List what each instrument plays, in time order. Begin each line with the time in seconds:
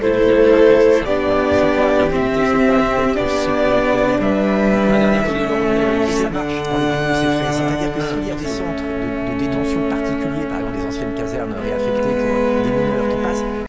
0.00 cello A3, viola E4, violin A4 C5
1.04 cello B3, viola D4, violin G4 D5
2.10 viola C4, cello C4, violin E5
3.15 cello B3, viola D4, violin D5
4.18 cello G3, violin B4 E5
5.24 cello A3, viola C#4, violin A4
6.31 cello D3, viola D4, violin F#5
8.42 cello A3, viola C#4, violin E5
11.55 cello G#3, viola B3, violin B4